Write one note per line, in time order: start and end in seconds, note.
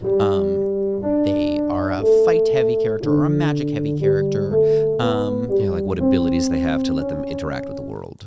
0.02 1.02 G3
1.02 2.00 D4
2.00 3.00 A3
3.02 4.00 D3
4.00 4.50 G3
4.50 5.00 A3
5.00 5.49 B3
5.49 5.99 G3
6.00 6.98 C4
6.98 7.96 C#4